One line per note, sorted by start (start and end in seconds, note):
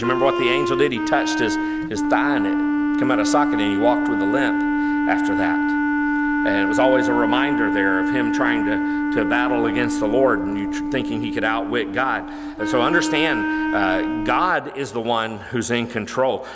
0.00 0.91 F4
0.91 1.88 D#4
1.90 12.55 D4
12.55 14.49 D#4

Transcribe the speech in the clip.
You remember what the angel did? He touched his, his thigh and it came out of socket and he walked with a limp after that. And it was always a reminder there of him trying to, to battle against the Lord and you tr- thinking he could outwit God. And so understand, uh, God is the one who's in control.